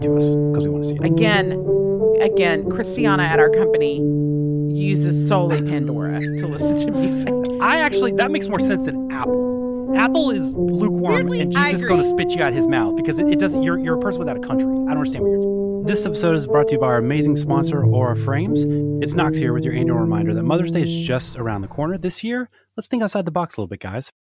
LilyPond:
\new Staff \with { instrumentName = "tuba" } { \time 4/4 \tempo 4 = 91 d4. e8 fis8 g8 a8 g8 | fis8 d8 a4 d2~ | d2 d'8 c'8 b4 | g4 c'4 b4 c'4 |
f2 f'4 e'4 | d'8 c'8 b4 c'4 g4 | gis4 a4 d8 e8 a,4 | d4 dis4 e2 | }